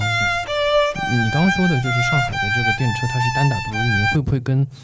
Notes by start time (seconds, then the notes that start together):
0.00 F5
0.47 D5
0.95 G5
1.83 F5
2.32 G5
2.78 A5
3.73 G5